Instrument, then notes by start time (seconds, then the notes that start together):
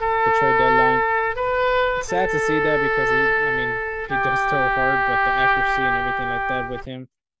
oboe
0.00 A4
1.35 B4
2.08 A4
4.09 G4